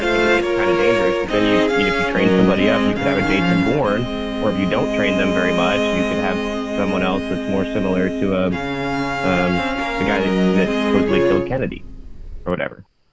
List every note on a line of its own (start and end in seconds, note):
0.00 0.39 A3
0.00 1.28 F4
0.00 0.43 C5
0.00 0.41 F5
0.39 1.24 A#3
0.39 1.29 A#4
0.39 1.26 C#5
1.28 1.70 C4
1.28 1.69 D#4
1.28 2.13 G#4
1.28 1.68 D#5
1.68 2.54 C#4
1.68 2.13 C#4
1.68 2.10 F5
2.13 2.57 F#3
2.13 2.56 A#4
2.13 2.95 D#5
2.56 2.96 G#3
2.56 2.94 C4
2.56 9.79 G#4
2.94 3.17 C#3
2.94 3.79 C#4
2.94 3.81 F5
3.20 3.39 D#3
3.39 3.61 F3
3.62 3.83 C#3
3.84 8.51 G#3
3.84 8.50 C4
3.84 8.51 D#5
8.50 9.36 C#3
8.50 10.63 C#4
8.50 10.20 F5
9.38 9.56 C#4
9.56 9.77 C4
9.79 10.01 A#3
9.79 10.64 A#4
10.02 10.23 G#3
10.20 10.65 F#3
10.20 11.05 D#5
10.64 11.07 G#3
10.64 11.07 C4
10.64 11.49 G#4
11.07 11.50 C#3
11.07 11.51 F4
11.07 11.50 C#5